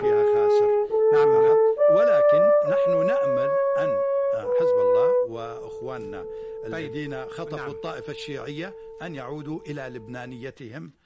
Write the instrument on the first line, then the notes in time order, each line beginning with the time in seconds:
horn
0.00 G#4
0.89 A4
1.76 D5
2.65 C#5
4.43 B4
5.29 A4